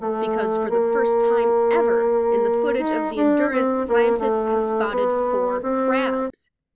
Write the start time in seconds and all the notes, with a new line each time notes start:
0.00 A3
0.69 A#3
2.78 D#4
3.16 D4
3.51 C4
3.88 A#3
4.18 A3
4.90 B3
5.62 C4